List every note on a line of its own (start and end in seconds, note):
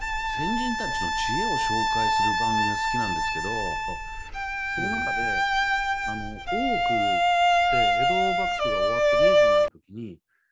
0.00 4.29 A5
4.33 6.46 G5
6.46 8.59 F5
8.59 9.66 D5